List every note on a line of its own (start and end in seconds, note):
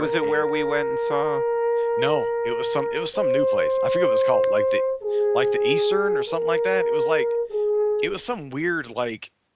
0.00 3.12 A#4
3.14 5.01 C5
5.01 6.26 G#4
6.27 7.50 A#4
7.50 8.12 G#4